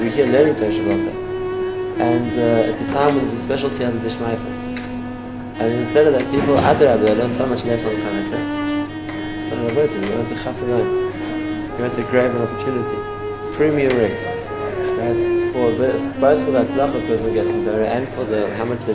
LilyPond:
\new Staff \with { instrumentName = "viola" } { \time 4/4 \tempo 4 = 108 dis'4 e'4 fis'4. e'8 | dis'4 cis'4 b2~ | b2 dis'4 cis'4 | b4.~ b16 dis'4~ dis'16 d'4 |
dis'2. fis'4 | dis'4 gis'2.~ | gis'4 ais'4 gis'8 fis'8 f'4 | dis'8 cis'8 c'4 cis'8 dis'8 f'4 | }